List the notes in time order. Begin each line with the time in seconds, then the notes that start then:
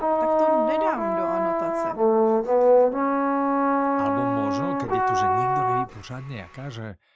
0.00 D#4
0.97 E4
1.94 A3
2.44 B3
2.91 C#4
4.90 F#4